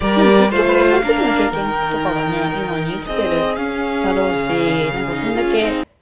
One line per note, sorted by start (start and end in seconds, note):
0.00 0.51 G3
0.00 0.50 G4
0.00 0.50 A#4
0.00 0.50 D5
0.50 1.02 A3
0.50 1.02 F4
0.50 1.01 C5
0.50 1.52 F5
1.03 1.52 A#3
1.03 1.51 D4
1.03 3.06 A#4
1.51 3.05 D#3
1.51 3.55 D#4
1.51 3.05 G5
3.05 3.57 C4
3.05 5.83 G#4
3.05 3.56 D#5
3.56 5.09 C#4
3.56 4.33 C#4
3.56 5.83 F5
4.33 5.35 C#3
5.09 5.34 D#4
5.34 5.60 C#4
5.34 5.59 F4
5.59 5.83 C4
5.59 5.83 D#4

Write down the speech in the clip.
でも結局ねその時の経験とかがね今に生きてるだろうしなんかこんだけ